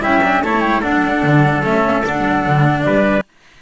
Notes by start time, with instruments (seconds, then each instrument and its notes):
0.00 double bass C#4, cello E4, trumpet E5, flute G5
0.23 cello D4
0.42 double bass A3, cello E4, trumpet C#5, flute A5
0.60 flute G5
0.80 cello D4, double bass D4, trumpet A4, flute F#5
1.22 double bass D3
1.63 double bass A3, cello C#4, flute E5
2.04 cello D4, double bass D4, flute F#5
2.46 double bass D3
2.82 double bass G3, trumpet B4, flute D5